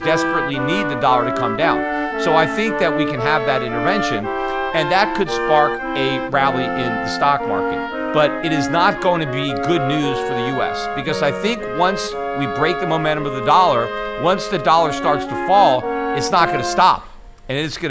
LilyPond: <<
  \new Staff \with { instrumentName = "flute" } { \time 4/4 \tempo 4 = 114 b'4 d''4 e''4 fis''4 | e''4 d''4 e''4 f''4 | g''4 a''4 g''2 | f''2. dis''4 |
f''8 dis''8 cis''8 dis''8 f''4 fis''4 | f''4 dis''2 f''4~ | f''4 dis''2. | f''8 fis''8 gis''4 fis''4 f''4 | }
  \new Staff \with { instrumentName = "oboe" } { \time 4/4 g'4 fis'4 e'4 a'4~ | a'2 cis''4 d''4 | c''2 d''4 c''4 | a'2 ais'4. gis'8~ |
gis'2 cis''2~ | cis''2 c''4 cis''4~ | cis''4 c''2. | cis''4 gis'4 cis''4 c''4 | }
  \new Staff \with { instrumentName = "clarinet" } { \time 4/4 e'4 d'4 a'8 g'8 fis'8 d'8 | cis'4 d'4 a'2 | g'4 f'8 e'8 f'4 e'4 | c'2 cis'4 dis'4 |
cis'8 dis'8 f'8 fis'8 gis'4 fis'4 | gis'4 ais'4 gis'2~ | gis'1~ | gis'8 fis'8 f'8 dis'8 cis'4 f'4 | }
  \new Staff \with { instrumentName = "bassoon" } { \time 4/4 e4 b4 cis'4 d'4 | a4 d4 a4 d'4 | e'4 f'4 ais4 c'4 | f2 ais4 c'4 |
cis'4 cis4 cis'8 c'8 ais4 | gis4 fis4 gis4 cis4~ | cis4 gis2. | cis'4. c'8 ais4 gis4 | }
>>